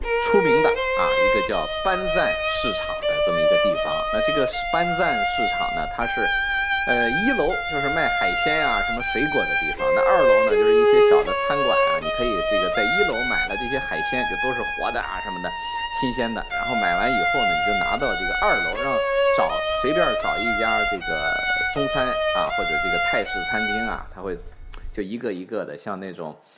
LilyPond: \new Staff \with { instrumentName = "violin" } { \time 4/4 \tempo 4 = 80 ais'4 c''4 dis''2 | d''4 dis''4 f''2 | g''2 f''2 | g''4 c''4 gis'4 cis''4 |
dis''4 f''8 fis''8 gis''2 | ais''2 f''2 | fis''4 cis''4 dis''4 f''4 | fis''4 dis''4 f''4 fis''4 | }